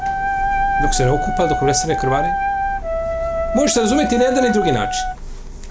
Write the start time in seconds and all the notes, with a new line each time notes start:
0.00 G5
0.92 F#5
1.87 G5
2.81 E5
3.73 F#5